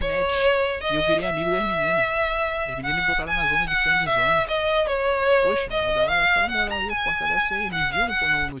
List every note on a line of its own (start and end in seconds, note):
0.01 0.80 C#5
0.80 1.21 D#5
1.22 2.82 E5
2.82 3.23 F#5
3.27 3.67 G#5
3.67 4.06 F#5
4.06 4.46 E5
4.48 4.87 D#5
4.87 5.68 C#5
5.70 6.08 D#5
6.08 6.48 F5
6.48 6.69 F#5
6.69 6.89 A#5
6.89 7.70 G#5
7.71 7.91 F#5
7.91 8.08 F5
8.08 8.49 F#5